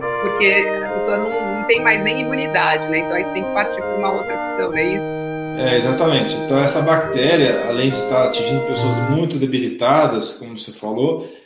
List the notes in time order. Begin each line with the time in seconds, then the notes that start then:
0.00 A#3 F4 A#4 D5
0.20 G#3
0.40 G3 D#4 D#5
0.84 G#3 C5 F5
1.28 A#3 D4 A#4
1.74 D#3 D#4 G5
2.96 D#4
3.18 D4
3.39 C4 C5
3.61 A#3
3.80 G#3 F5
4.23 A#3 D4 A#4
4.70 D#3 D#4 G5
6.99 G3 D#5
7.88 G#3 C5 F5
8.32 A#3 A#4
8.75 A#2 D4
8.96 G#4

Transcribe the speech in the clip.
porque a pessoa não, não tem mais nem imunidade, né? Então aí você tem que partir para uma outra opção, não é isso? É, exatamente. Então, essa bactéria, além de estar atingindo pessoas muito debilitadas, como você falou,